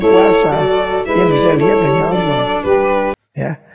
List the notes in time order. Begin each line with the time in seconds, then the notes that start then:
0.00 A3 E4 A4 C#5
0.49 F#3 F#4 D5
1.05 G#3 E4 B4 E5
1.31 D5
1.58 A3 A4 C#5
1.84 G3
2.10 F#3 D4 D5
2.63 G3 G4 B4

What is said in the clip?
puasa yang bisa lihat hanya Allah. Ya,